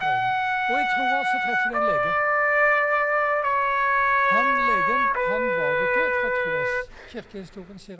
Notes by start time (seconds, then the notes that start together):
0.00 F#5
1.73 D5
3.43 C#5
5.15 B4